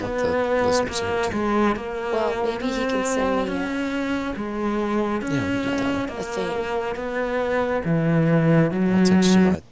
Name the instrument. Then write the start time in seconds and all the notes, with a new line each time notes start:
cello
0.00 B3
0.88 A#3
1.32 G#3
1.75 A#3
2.60 C4
3.47 C#4
4.35 G#3
5.21 C#4
6.08 A#3
6.95 B3
7.85 E3
8.71 F#3